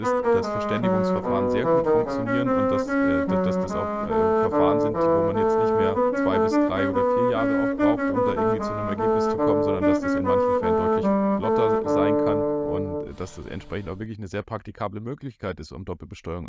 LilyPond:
\new Staff \with { instrumentName = "bassoon" } { \time 4/4 \tempo 4 = 147 b8 ais8 gis4 fis4 b,4 | e8 dis8 cis8 cis'8 c'4 cis'4 | fis4 gis4 a4 d4 | e4 a4. b8 cis'8 a8 |
d'8 cis'8 b4 cis'4 d'8 cis'8 | b8 a8 gis4 a4 d4 | d'8 cis'8 b4 a4 g4 | a4 d2. | }